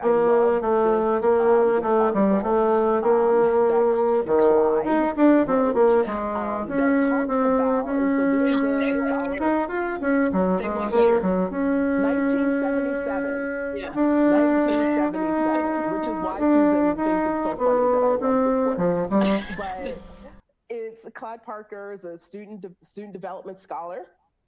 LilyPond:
\new Staff \with { instrumentName = "bassoon" } { \time 4/4 \tempo 4 = 99 ais4 a4 ais4 a8 g8 | a4 ais2 dis4 | dis'8 d'8 c'8 ais8 gis4 cis'4 | c'4 cis'2~ cis'8 dis'8 |
f'8 cis'8 fis8 gis8 ais8 fis8 cis'4~ | cis'2. d'4~ | d'4 dis'2 d'4 | dis'4 b4 c'4 f8 g8 | }